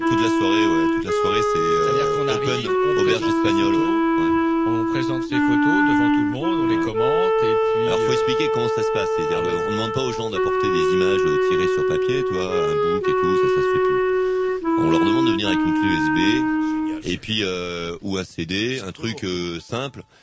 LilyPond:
\new Staff \with { instrumentName = "clarinet" } { \time 4/4 \tempo 4 = 113 e'2 gis'2~ | gis'4 fis'4 e'2~ | e'2 d'2 | e'4 a'2.~ |
a'2.~ a'8 fis'8~ | fis'2.~ fis'8 gis'8~ | gis'8 fis'2. e'8~ | e'4 dis'2. | }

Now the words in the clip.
Toute la soirée, ouais, toute la soirée, c'est euh, C'est-à-dire qu'on open arrive, on auberge espagnole. photos, ouais. Ouais. On présente ces photos devant tout le monde, on les commente et puis. Alors faut euh, expliquer comment ça se passe. C'est-à-dire, Ah, euh, on ne demande pas aux gens d'apporter des images euh, tirées sur papier, tu vois, un book et tout, ça, ça se fait plus. On leur demande de venir avec une clé USB et puis euh, ou un CD, un truc euh, simple.